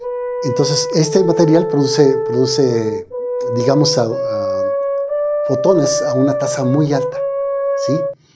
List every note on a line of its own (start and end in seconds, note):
0.00 1.02 B4
1.02 3.05 A4
3.11 4.08 B4
4.08 5.08 C#5
5.08 6.61 D5
6.61 6.86 C#5
6.90 7.11 B4
7.11 8.13 C#5